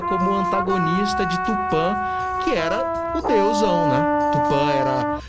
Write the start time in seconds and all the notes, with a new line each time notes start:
0.00 F4
0.68 F#4
2.57 E4
3.27 D4